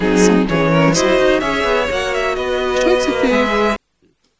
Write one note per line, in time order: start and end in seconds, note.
0.00 0.47 F#3
0.00 0.48 C4
0.00 0.47 D#4
0.00 0.46 G#4
0.48 0.95 E3
0.48 0.95 C#4
0.48 0.70 G#4
0.48 0.94 C#5
0.70 0.93 A#4
0.93 1.18 E4
0.93 1.41 F#4
0.93 1.40 C5
0.93 1.40 D#5
1.18 1.41 D#4
1.40 1.63 C#4
1.40 1.88 G#4
1.40 2.35 C#5
1.40 1.87 E5
1.63 1.87 B3
1.88 2.37 A#3
1.88 3.29 F#4
1.88 2.14 F#5
2.14 2.35 E5
2.35 3.06 B3
2.35 3.76 B4
2.35 3.29 D#5
3.06 3.30 A#3
3.29 3.76 G#3
3.29 3.76 G#4
3.29 3.76 E5